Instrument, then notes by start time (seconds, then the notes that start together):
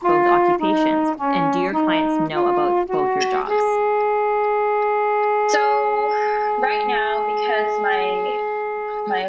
saxophone
0.02 F4
0.58 D#4
1.16 C#4
1.71 D#4
2.31 F4
2.85 F#4
3.46 G#4